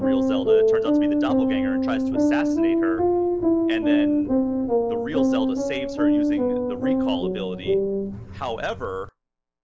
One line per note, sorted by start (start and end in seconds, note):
0.00 0.43 C4
0.44 0.84 A3
0.84 1.27 D4
1.27 2.13 C4
2.14 2.55 D4
2.55 2.97 E4
2.98 3.40 F4
3.42 3.82 E4
3.82 4.24 D4
4.28 4.68 C4
4.68 5.10 A#3
5.13 5.55 C4
5.56 5.97 C#4
5.97 6.37 D4
6.37 6.80 B3
6.81 7.20 C4
7.20 7.63 F#3
7.65 8.08 G3